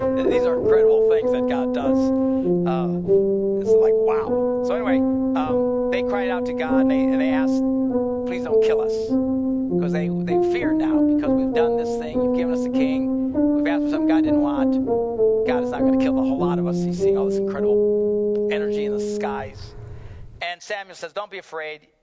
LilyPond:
\new Staff \with { instrumentName = "tuba" } { \time 4/4 \tempo 4 = 99 c'8 b8 a4 b4 c'4 | f4 g4 a4 b4 | c'4 b2 c'4~ | c'4 b4 a4 c'4 |
f4 f'8 dis'8 d'8 c'8 ais4 | b4 c'4 d'4 dis'8 d'8 | c'8 ais8 a8 b8 c'4 f4 | g4 gis2. | }